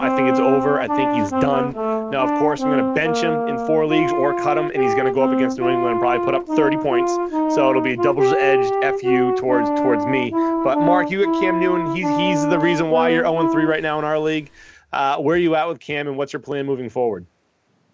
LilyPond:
\new Staff \with { instrumentName = "saxophone" } { \time 4/4 \tempo 4 = 140 c'2 d'4 c'8 b8 | a4 d'4 c'4 ais4~ | ais4 f'2 g'4 | c'4 f'2 dis'4 |
f'4 dis'4. f'8 g'4~ | g'4 fis'4 d'2 | e'4 d'4 e'2 | d'2 b4 e'4 | }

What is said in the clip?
I think it's over. I think he's done. Now, of course, I'm going to bench him in four leagues or cut him, and he's going to go up against New England and probably put up 30 points. So it'll be a double-edged fu towards towards me. But Mark, you at Cam Newton. He's he's the reason why you're 0 3 right now in our league. Uh, where are you at with Cam, and what's your plan moving forward?